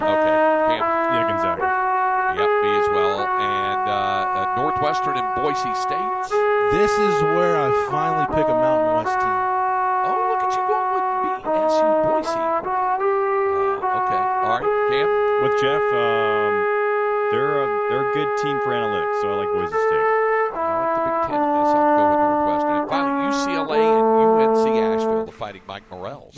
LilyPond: \new Staff \with { instrumentName = "trombone" } { \time 4/4 \tempo 4 = 76 dis'4 e'4 fis'4 gis'4 | fis'1 | gis'2 fis'8 dis'4 fis'8~ | fis'2~ fis'8 dis'4 e'8 |
fis'8 g'4 fis'4 gis'4.~ | gis'1~ | gis'4 a'4 e'4 d'4~ | d'4 cis'4 a2 | }